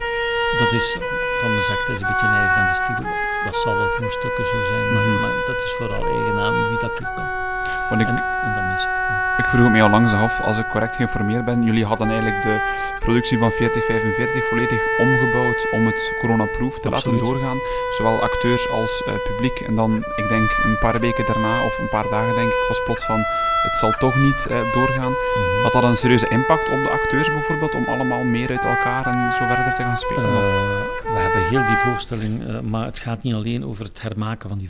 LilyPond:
\new Staff \with { instrumentName = "oboe" } { \time 4/4 \tempo 4 = 60 ais'4 b'4 fis'4 gis'8 ais'8 | b'2 ais'4 fis'4~ | fis'1 | g'4 a'2.~ |
a'4 b'2. | d''4 c''4 b'4 e''4 | d''8 c''8 b'4 a'2~ | a'8 g'8 fis'4 b'4 a'8 g'8 | }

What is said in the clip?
Dat is, wat men zegt, is een beetje eigen aan de stil. Dat zal wel voor stukken zo zijn, maar, Mhm. maar dat is vooral eigen aan wie dat ik ben. Want ik, En, en dat mis ik, ja. Ik vroeg me al langs af, als ik correct geïnformeerd ben, jullie hadden eigenlijk de productie van 4045 volledig omgebouwd om het coronaproof te Absoluut. laten doorgaan. Zowel acteurs als eh, publiek. En dan, ik denk een paar weken daarna, of een paar dagen denk ik, was plots van, het zal toch niet eh, doorgaan. Mhm. Had dat een serieuze impact op de acteurs bijvoorbeeld, om allemaal meer uit elkaar en zo verder te gaan spelen? of? Eh, we hebben heel die voorstelling, maar het gaat niet alleen over het hermaken van die